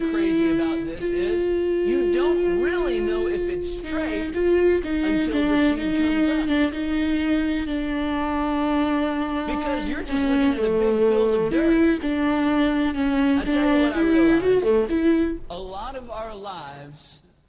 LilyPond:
\new Staff \with { instrumentName = "viola" } { \time 4/4 \tempo 4 = 125 e'2 f'2~ | f'1 | dis'4 f'4 dis'4 d'4 | dis'4. d'8 dis'2 |
d'1~ | d'4 cis'4 a2 | e'4 d'2 cis'4 | d'4 e'4 fis'8 a8 e'4 | }